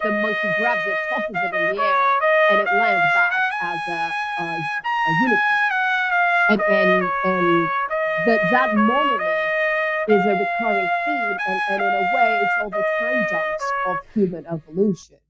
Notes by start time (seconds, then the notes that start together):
0.00 D#5
1.34 F5
1.51 D#5
1.77 C#5
2.20 D#5
2.65 F5
3.30 F#5
3.51 G#5
4.83 A#5
5.27 G#5
5.70 F#5
6.11 F5
6.58 D#5
7.00 C#5
7.89 D#5
8.76 C#5
9.19 D#5
10.08 F5
11.38 G#5
11.78 F5
12.71 D#5
13.59 C#5